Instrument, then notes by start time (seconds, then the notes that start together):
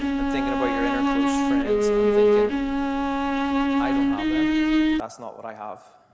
viola
0.00 C#4
1.65 G#3
2.50 C#4
4.18 D#4